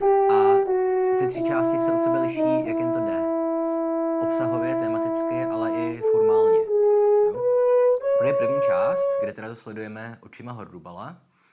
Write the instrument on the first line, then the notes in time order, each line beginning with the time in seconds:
horn
0.00 G4
0.66 F#4
1.35 E4
2.35 D#4
2.64 E4
6.00 A4
6.66 G#4
7.34 B4
8.01 C#5